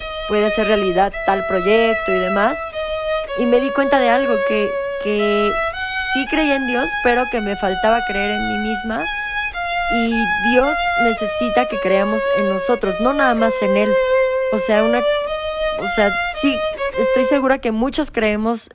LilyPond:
\new Staff \with { instrumentName = "violin" } { \time 4/4 \tempo 4 = 110 dis''2 e''2~ | e''4 dis''4 cis''2~ | cis''4. e''4 fis''4 gis''8~ | gis''4. fis''2~ fis''8~ |
fis''8 gis''4 f''4 gis''4 f''8~ | f''8 dis''4 cis''2 dis''8~ | dis''8 c''2~ c''8 d''4 | dis''4 f''4 dis''8. cis''16 c''4 | }